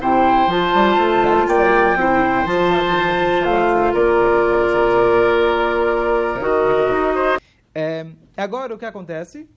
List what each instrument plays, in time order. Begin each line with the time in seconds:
0.00 bassoon C3, clarinet E4, oboe C5, flute G5
0.46 bassoon F3, clarinet F4, flute A5
0.74 bassoon G3
0.97 bassoon A3
1.47 bassoon A#3, oboe D5, flute G5
1.95 bassoon C4, clarinet E4, oboe C5
2.45 bassoon F3, clarinet F4, flute A5
3.44 bassoon A3, flute F5
3.93 bassoon A#3, oboe A#4, flute D5
6.39 bassoon D#3, clarinet F#4, flute D#5
6.90 bassoon D#4
7.14 oboe C5